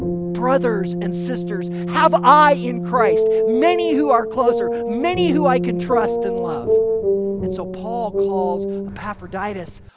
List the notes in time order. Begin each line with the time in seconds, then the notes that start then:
0.00 F3
2.96 A3
4.39 A#3
5.13 F3
5.89 A#3
6.65 A3
7.02 G3
7.39 F#3
8.12 G3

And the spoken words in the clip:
brothers and sisters have I in Christ, many who are closer, many who I can trust and love. And so Paul calls Epaphroditus